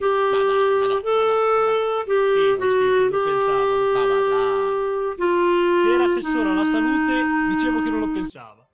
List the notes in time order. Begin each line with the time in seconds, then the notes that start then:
0.00 G4
1.03 A4
2.06 G4
2.58 F#4
3.10 G4
5.18 F4
6.21 D#4